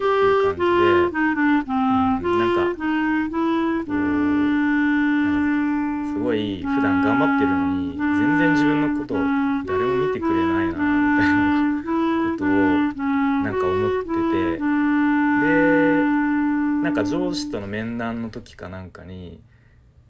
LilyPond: \new Staff \with { instrumentName = "clarinet" } { \time 4/4 \tempo 4 = 109 g'4 f'4 dis'8 d'8 c'4 | f'4 dis'4 e'4 d'4~ | d'1 | cis'2~ cis'8 d'4.~ |
d'8 cis'4 fis'4 e'4 d'8~ | d'4. e'4 d'4 cis'8~ | cis'8 fis'4 e'4 d'4.~ | d'1 | }